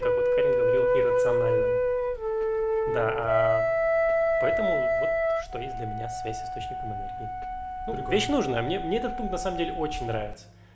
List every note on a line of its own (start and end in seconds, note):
0.00 2.16 B4
2.16 3.25 A4
3.25 5.42 E5
5.42 10.33 F#5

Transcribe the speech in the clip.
как вот Карин говорил, иррациональному. Да, а поэтому вот что есть для меня связь с источником энергии. Ну, Прикольно. вещь нужная. Мне, мне этот пункт на самом деле очень нравится.